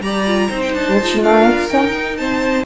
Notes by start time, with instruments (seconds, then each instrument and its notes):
0.00 cello G3, viola G4, violin D5 A#5
0.26 viola F4
0.48 cello C4, viola D#4, violin C5
0.61 violin G5
0.74 cello D4, violin A5
1.00 cello D#4, viola F4
1.21 cello D4, violin A#4 F5
1.68 viola D#4, cello D#4, violin G5
2.17 viola C4, violin C5 A5